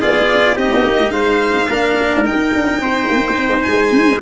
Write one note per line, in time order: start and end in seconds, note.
0.00 0.56 B3
0.00 0.55 F4
0.00 0.56 G#4
0.00 0.57 D5
0.55 0.84 C4
0.55 1.67 D#4
0.55 1.12 G4
0.55 1.11 D#5
0.85 1.11 A#3
1.11 1.67 G#3
1.11 1.68 C5
1.11 2.23 F5
1.69 2.24 A#3
1.69 2.25 D4
1.69 2.81 A#4
2.24 2.52 D#4
2.24 4.19 D#4
2.24 3.62 G5
2.54 2.80 D4
2.80 3.08 C4
2.80 4.19 C5
3.08 3.36 A#3
3.36 3.64 C4
3.62 4.19 G#3
3.62 4.18 G#5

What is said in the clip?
legacy technologies, increasing dependence upon critical infrastructure, do,